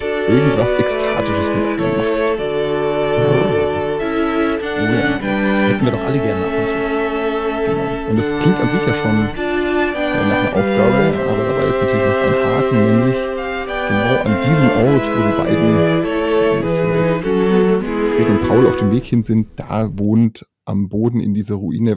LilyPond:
<<
  \new Staff \with { instrumentName = "violin" } { \time 4/4 \tempo 4 = 101 d''2. cis''4 | d''2~ d''8. e''4 fis''16~ | fis''8. g''4 e''2~ e''16~ | e''4.~ e''16 fis''2 a''16~ |
a''8. g''4 f''4 e''4~ e''16~ | e''2~ e''8 f''8 g''4 | f''4 e''4 d''4 cis''4 | b'4 a'4 gis'4 fis'4 | }
  \new Staff \with { instrumentName = "violin" } { \time 4/4 a'4 b'2 a'4~ | a'1~ | a'8. b'4 a'2~ a'16~ | a'2.~ a'8. d''16~ |
d''4.~ d''16 b'4 c''4~ c''16~ | c''2. d''4 | c''4 b'4 gis'4 a'4 | gis'4 fis'4 e'2 | }
  \new Staff \with { instrumentName = "viola" } { \time 4/4 fis'2 e'2 | fis'2~ fis'8. e'4 d'16~ | d'16 cis'8 d'4 cis'2~ cis'16~ | cis'4.~ cis'16 d'2 f'16~ |
f'8. d'4 g'2~ g'16~ | g'1 | c'8 d'8 e'2.~ | e'8 dis'8 cis'8 b16 a16 b2 | }
  \new Staff \with { instrumentName = "cello" } { \time 4/4 d'8 cis'8 b8 a8 gis4 a4 | d2~ d8. cis'4 d'16~ | d'8. g4 a2~ a16~ | a4.~ a16 d2 d'16~ |
d'8. b4 g4 c'4~ c'16~ | c'2. b4 | a4 gis4 e4 a4 | e4 fis4 gis8 a8 b4 | }
>>